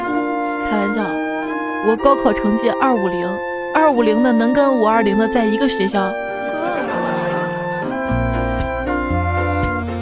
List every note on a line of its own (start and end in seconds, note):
0.00 1.02 D4
0.00 0.96 F4
0.00 1.99 A#4
0.00 0.99 F5
0.96 1.45 D#4
0.96 1.98 D#4
0.96 1.47 G5
1.47 1.97 F4
1.47 1.96 G#5
1.98 2.93 E4
1.98 2.96 G4
1.98 3.95 C5
1.98 2.95 A#5
2.93 3.91 F4
2.93 7.88 F4
2.93 3.93 A5
3.93 4.91 D4
3.93 4.92 D5
3.93 4.91 A#5
4.91 5.91 C4
4.91 5.90 A4
4.91 5.89 A5
5.90 6.89 A#3
5.90 6.89 D5
5.90 6.87 G5
6.87 7.84 F3
6.87 9.35 C5
6.87 7.85 A5
7.84 8.82 C4
7.84 8.85 E4
7.84 8.87 G5
8.83 9.81 D4
8.83 9.83 F4
8.83 9.83 F5
9.35 9.83 B4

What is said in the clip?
开玩笑，我高考成绩二五零，二五零的能跟五二零的在一个学校？